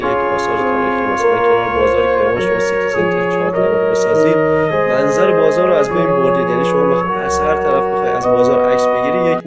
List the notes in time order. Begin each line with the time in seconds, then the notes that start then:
0.00 C#4 F4 G#4 C#5
0.59 C4
1.18 A#3 A#4
1.76 C5
2.35 F#3 A#4 C#5
2.94 F3 G#4
3.52 F#3 A#4 D#5
4.10 D#3
4.70 G#3 G#4 C5
5.89 F3 C#5
6.46 B4
7.05 F#3 F#4 A#4
8.21 B3 B4 D#5